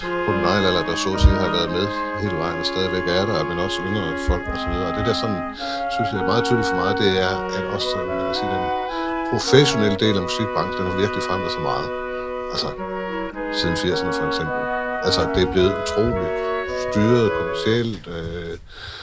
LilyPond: <<
  \new Staff \with { instrumentName = "flute" } { \time 4/4 \tempo 4 = 108 c''4. cis''8 dis''4 c''4 | cis''1 | dis''2 f''4 fis''4~ | fis''4. cis''8 dis''8 e''8 fis''4 |
gis''4 fis''8 e''8 dis''2~ | dis''2. cis''4 | b'4 cis''4 dis''4. e''16 fis''16 | e''2 dis''4 cis''4 | }
  \new Staff \with { instrumentName = "oboe" } { \time 4/4 gis'2 ais'4 gis'4~ | gis'1~ | gis'2. fis'4~ | fis'4 ais'4 b'2~ |
b'4 cis''4 b'2~ | b'2. ais'4 | gis'4 fis'2. | b'4 cis''4. b'4. | }
  \new Staff \with { instrumentName = "clarinet" } { \time 4/4 f'4 dis'2. | f'1 | c'2 cis'2~ | cis'4 fis'2. |
e'4 cis'4 fis'2~ | fis'2.~ fis'8 e'8 | dis'4 cis'4 b4 cis'4 | gis'4 fis'4. gis'16 a'16 gis'4 | }
  \new Staff \with { instrumentName = "bassoon" } { \time 4/4 f8 g8 gis4 g4 gis4 | cis2. cis'4 | gis2 cis'4 ais4~ | ais4 fis4 b8 cis'8 dis'4 |
e'4 ais4 b2~ | b2. fis4 | gis4 ais4 b4 ais4 | gis4 ais4 b4 e4 | }
>>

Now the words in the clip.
på min egen alder, der så at sige har været med hele vejen og stadigvæk er der, men også yngre folk og så videre. Og det der sådan, synes jeg er meget tydeligt for mig, det er, at også, øh, man kan sige, den professionelle del af musikbranchen, den har virkelig forandret sig meget. Altså, siden 80'erne for eksempel. Altså, det er blevet utroligt styret kommercielt, øh,